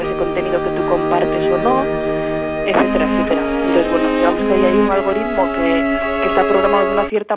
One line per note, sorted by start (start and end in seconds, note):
0.00 2.73 D#3
0.00 2.73 A#3
0.00 2.73 G4
0.00 4.90 D#5
2.73 3.27 G#3
2.73 3.28 C4
2.73 6.00 G#4
3.28 3.82 A#3
3.28 3.82 C#4
3.82 4.37 C4
3.82 4.35 D#4
4.35 4.91 G#3
4.35 4.90 C4
4.90 7.10 C#4
4.90 6.00 C#4
4.90 7.08 E5
6.00 7.10 G#4
6.00 7.10 C#5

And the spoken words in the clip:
ese contenido que tú compartes o no, etcétera, etcétera. Entonces, bueno, digamos que ahí hay un algoritmo que, que está programado de una cierta